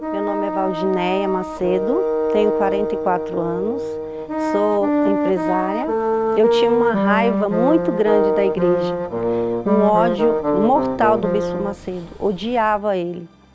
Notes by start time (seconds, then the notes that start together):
0.00 D#4
1.60 D#3
4.27 D#4
4.80 D4
5.34 D#4
5.86 A3
6.41 A#3
6.92 G3
7.49 F3
8.04 D#3
8.55 F3
9.09 A#2
9.65 G3
9.92 F3
10.17 D#3
10.41 D3
10.72 C3
10.97 A#2
11.21 F3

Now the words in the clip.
Meu nome é Valdinéia Macedo, tenho 44 anos, sou empresária, eu tinha uma raiva muito grande da igreja, um ódio mortal do Bispo Macedo, odiava ele.